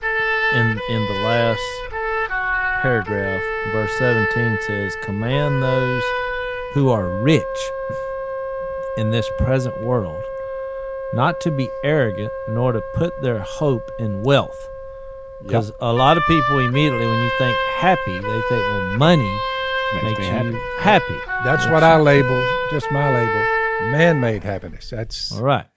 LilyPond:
\new Staff \with { instrumentName = "oboe" } { \time 4/4 \tempo 4 = 79 a'4 b'4. a'8 fis'4 | a'2. b'4~ | b'4 c''2.~ | c''1~ |
c''1~ | c''4 d''4 c''2 | b'4 c''2 b'4 | fis'4 b'4 a'2 | }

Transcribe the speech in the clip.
in in the last paragraph, verse 17 says, Command those who are rich in this present world not to be arrogant, nor to put their hope in wealth. Because a lot of people immediately, when you think happy, they think, well, money Makes makes, me you happy. happy. That's what I labeled, just my label, man made happiness. That's All right.